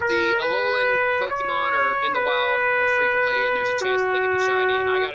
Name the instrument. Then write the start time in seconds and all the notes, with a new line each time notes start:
trumpet
0.00 A#4
0.41 B4
1.29 C#5
2.14 B4
3.81 F#4